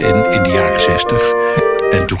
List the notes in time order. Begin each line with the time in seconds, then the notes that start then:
0.00 A3 C4 C5 F5
0.25 F3
0.48 G3 F4 D#5
0.77 A3
1.02 A#3 A#4 D5
1.56 A3 G4
1.81 G3 D#5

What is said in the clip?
in, in de jaren 60. En toen